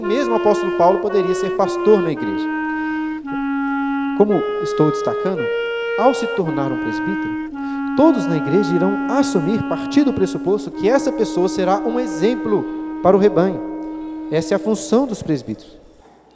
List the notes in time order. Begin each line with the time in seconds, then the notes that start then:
0.00 F4
1.06 F#4
1.59 F4
2.12 D#4
3.22 C#4
4.27 G#4
5.34 A#4
6.41 D#4
7.51 C#4
10.69 D#4